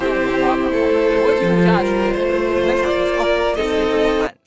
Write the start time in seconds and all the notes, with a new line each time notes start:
0.00 C4 E4 G4 C5
0.71 A3 A4
1.41 F3 F4
1.78 G3 A#4
2.13 A3 C5
2.84 A#3 D5
3.20 A#4
3.55 C4 D#4 A4 D#5